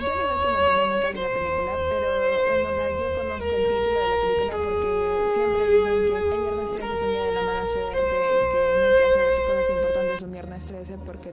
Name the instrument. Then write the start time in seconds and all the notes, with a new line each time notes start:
violin
0.00 C#5
1.15 C5
3.39 A#4
4.51 G#4
6.80 A#4
7.92 C5